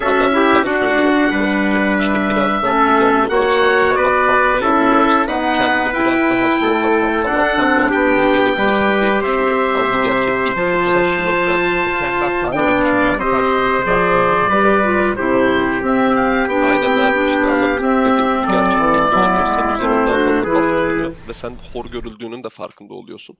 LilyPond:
<<
  \new Staff \with { instrumentName = "oboe" } { \time 4/4 \tempo 4 = 91 e''4 fis''2 e''4~ | e''4 fis''4 d''4 e''4 | fis''4 g''2 fis''4 | g''2 e''2 |
a''2. g''8 f''8 | dis''4 d''2 c''4 | e''8 f''8 g''4. f''8 e''4 | d''2 c''4 b'4 | }
  \new Staff \with { instrumentName = "trumpet" } { \time 4/4 a'8 g'8 fis'4 b'2 | a'4 cis''4 b'4 a'4 | b'2 a'2 | g'4 b'4 c''2~ |
c''2. d''4 | c''2 b'4 g'4~ | g'1 | a'4 e'4. fis'8 gis'4 | }
  \new Staff \with { instrumentName = "clarinet" } { \time 4/4 fis'8 e'8 d'2. | cis'4 fis'2 e'4 | b4 e'2 d'4~ | d'4 g'2. |
f'2. d'4 | g'4 gis'4 g'8 f'8 e'4 | c'4 d'8 c'8 d'4 c'4~ | c'4 b4 c'8 d'8 e'4 | }
  \new Staff \with { instrumentName = "bassoon" } { \time 4/4 cis'4 d'4 g2 | a4 ais4 b4 cis'4 | dis'4 e'4 a4 d'8 c'8 | b4 g4 c'4 c4 |
f2 f'4 b4 | c'4 f4 g4 c4 | c'4 b2 c'4 | fis8 e8 fis8 gis8 a4 e4 | }
>>